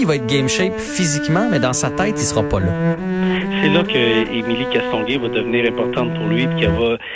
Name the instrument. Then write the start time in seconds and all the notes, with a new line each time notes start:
cello
0.00 A3
0.86 D4
1.70 D3
2.59 E3
2.98 F#3
3.42 G3
3.85 A3
4.26 B3
5.15 B2
5.95 E3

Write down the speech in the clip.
il va être game shape physiquement, mais dans sa tête, il sera pas là c'est là que Émilie Castonguay va devenir importante pour lui, puis qu'elle va